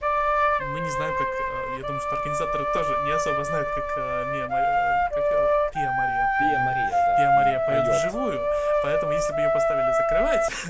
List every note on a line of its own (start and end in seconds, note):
0.01 0.59 D5
0.59 1.79 C5
1.82 4.49 D5
4.49 5.09 F5
5.10 5.70 D5
5.74 6.91 G5
6.91 7.51 F5
7.51 8.11 E5
8.12 9.31 D5
9.31 10.48 E5